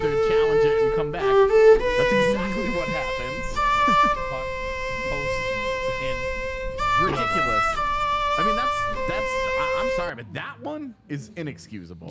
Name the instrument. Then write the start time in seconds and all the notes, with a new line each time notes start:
viola
0.00 A4
1.20 G4
1.49 A4
1.79 B4
2.35 C5
3.55 D5
4.14 C5
6.78 D5
7.16 E5
7.75 D5
8.95 C5